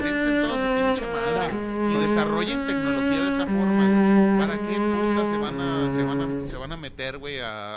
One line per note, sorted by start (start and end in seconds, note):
0.00 0.49 D4
0.49 0.98 C4
0.98 1.48 A#3
1.50 2.47 G#3
2.47 3.47 C#4
3.47 4.46 G3
4.46 5.46 G#3
5.47 6.47 C#3